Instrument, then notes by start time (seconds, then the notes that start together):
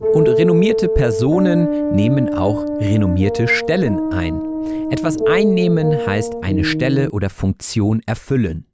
tuba
0.00 A3
1.30 D4
3.20 A#3
3.86 D#4
5.18 A3
5.80 A#3
6.46 D#3